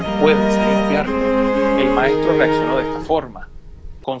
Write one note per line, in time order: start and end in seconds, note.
0.00 1.05 G3
0.00 1.04 A#3
0.00 1.04 A#4
0.00 1.00 D#5
1.04 2.01 G#3
1.04 1.53 C4
1.04 3.04 G#4
1.04 2.02 C5
1.53 2.02 C#4
2.01 3.01 D#3
2.01 3.02 D#4
2.01 3.02 A#4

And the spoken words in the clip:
puedes limpiarme, el maestro reaccionó de esta forma. Con